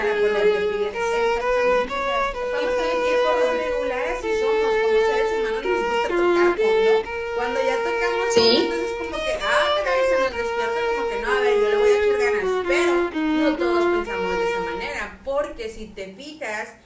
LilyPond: \new Staff \with { instrumentName = "violin" } { \time 4/4 \tempo 4 = 128 gis'2 ais'4 b'4 | cis''4 b'2.~ | b'4 a'2. | ais'4 f'4 a'4 ais'4~ |
ais'2.~ ais'8 dis''8 | d''4 c''4 ais'2 | gis'2~ gis'8 fis'8 f'4 | dis'4 f'4 ais'2 | }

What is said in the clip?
Para ponerte pilas. Exactamente, o sea, Y, por lo regular así somos, como seres humanos nos gusta tocar fondo. Cuando ya tocamos Sí. fondo, entonces como que, ah, caray, se nos despierta como que no, a ver, yo le voy a echar ganas, pero no todos pensamos de esa manera, porque si te fijas,